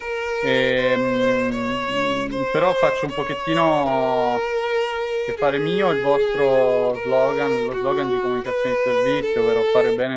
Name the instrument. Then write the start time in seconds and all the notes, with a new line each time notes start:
violin
0.00 A#4
0.77 C5
1.51 C#5
2.31 C5
3.09 C#5
3.85 A#4
5.36 G#4
6.94 A#4
7.72 F#4
8.44 B4
9.21 A4